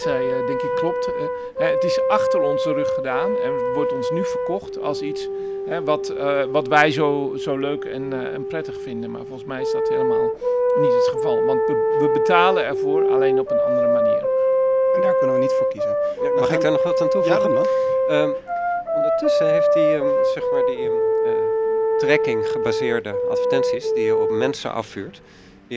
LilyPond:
\new Staff \with { instrumentName = "horn" } { \time 4/4 \tempo 4 = 78 b'2 c''2 | b'2 g'2~ | g'1~ | g'8 a'4 b'4 a'4.~ |
a'8 g'4 d''4 c''4.~ | c''8 d''8 b'8 c''2~ c''8 | f''8 e''8 d''4 c''8 b'8 a'4~ | a'2 b'4 a'4 | }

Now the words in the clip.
zei, denk ik klopt. Het is achter onze rug gedaan en wordt ons nu verkocht als iets wat, wat wij zo, zo leuk en, en prettig vinden. Maar volgens mij is dat helemaal niet het geval. Want we betalen ervoor alleen op een andere manier. En daar kunnen we niet voor kiezen. Ja, mag gaan- ik daar nog wat aan toevoegen? Ja, dat mag. Ehm, ondertussen heeft die, ehm, zeg maar die ehm, eh, tracking gebaseerde advertenties die je op mensen afvuurt, die